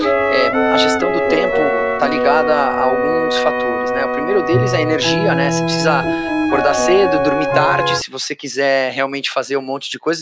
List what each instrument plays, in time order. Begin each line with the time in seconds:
0.00 tuba C#4, trombone G#4, horn C#5, trumpet E5
0.49 tuba C4, trombone A4, horn D#5, trumpet F#5
0.99 tuba C#4, trombone G#4, horn C#5, trumpet E5
1.27 tuba B3
1.51 tuba A#3, trombone F#4
2.00 tuba B3, horn B4, trumpet D#5
4.52 tuba B2
5.00 tuba E3, trombone E4, trumpet G#5
6.04 tuba E4
6.26 tuba D#4
6.49 tuba C#4, trombone F#4, horn D#5
6.76 tuba B3
7.00 tuba C#4, horn C#5
7.51 tuba C#3, trombone F4
7.76 horn B4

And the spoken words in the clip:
é, a gestão do tempo está ligada a alguns fatores, né, o primeiro deles é a energia, né, você precisa acordar cedo, dormir tarde, se você quiser realmente fazer um monte de coisa.